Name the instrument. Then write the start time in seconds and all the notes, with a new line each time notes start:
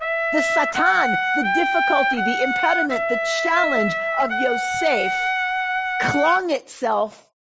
trumpet
0.00 E5
0.74 F#5
1.44 G5
2.16 F#5
2.89 E5
4.29 F#5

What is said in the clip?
the Satan, the difficulty, the impediment, the challenge of Yosef clung itself